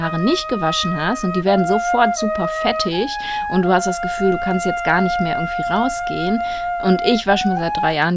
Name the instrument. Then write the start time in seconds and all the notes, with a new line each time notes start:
flute
0.00 D#5
1.45 F5
2.16 D#5
2.92 G#5
3.62 F5
7.24 F#5
7.56 G#5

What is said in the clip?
Haare nicht gewaschen hast und die werden sofort super fettig und du hast das Gefühl, du kannst jetzt gar nicht mehr irgendwie rausgehen und ich wasche mir seit drei Jahren